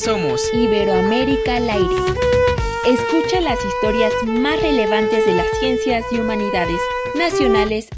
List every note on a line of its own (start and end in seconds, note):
0.00 1.72 A4
1.73 2.15 F#4
2.15 2.56 B4
2.56 3.41 A#4
3.43 4.26 B4
4.26 5.97 A4
5.99 7.28 B4
7.30 7.69 G4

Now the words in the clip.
somos. Iberoamérica al aire. Escucha las historias más relevantes de las ciencias y humanidades, nacionales